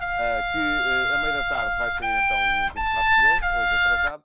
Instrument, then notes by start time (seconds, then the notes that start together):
oboe
0.00 F5
2.01 G5
2.76 A5
3.42 F5